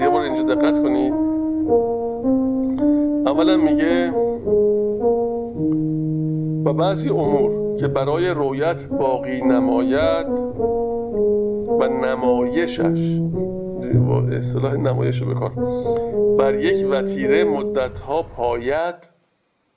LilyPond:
\new Staff \with { instrumentName = "tuba" } { \time 4/4 \tempo 4 = 108 f'8 dis'8 d'4 dis'4 ais4 | c'4 d'4 dis'8 d'8 c'8 ais8 | gis4 ais4 dis2~ | dis4 gis4 cis2 |
cis'4 c'4 cis'8 b8 ais4 | gis4 ais4 b4 e4 | fis4 b,2. | b8 ais8 gis4 g4 gis4 | }